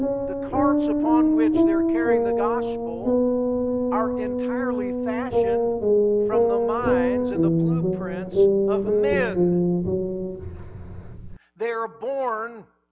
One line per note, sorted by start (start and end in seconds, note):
0.00 0.50 C#4
0.54 1.02 D4
1.02 1.52 D#4
1.54 2.04 E4
2.04 3.04 A#3
3.04 5.31 B3
5.31 5.80 A#3
5.80 6.31 G#3
6.31 6.82 A#3
6.84 7.34 B3
7.34 7.81 E3
7.81 8.32 F#3
8.34 8.84 G3
8.85 9.10 G#3
9.10 9.34 F#3
9.34 9.85 F3
9.85 10.35 F#3